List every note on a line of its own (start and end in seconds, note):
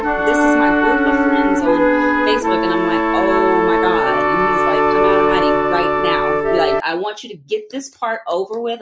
0.00 2.40 D4
0.00 0.84 D4
0.00 1.63 F#4
0.00 1.61 A4
0.84 1.62 C#4
1.62 2.42 B3
1.62 2.42 G#4
1.62 2.43 B4
2.40 4.02 A3
2.40 4.00 E4
2.40 6.80 A4
2.40 4.02 C#5
4.02 6.80 D3
4.02 6.41 F#4
4.02 6.42 D5
6.41 6.80 G4
6.41 6.80 E5